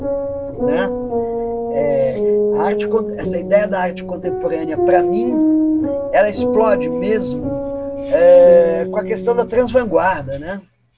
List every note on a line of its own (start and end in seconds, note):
0.00 0.53 C#4
0.58 1.09 B3
1.09 2.13 A#3
2.13 3.18 G#3
3.23 4.23 F#3
4.23 4.76 F#4
4.77 5.29 F4
5.29 5.81 D#4
5.82 6.35 C#4
6.37 7.42 B3
7.42 8.44 C#4
8.44 9.49 F#3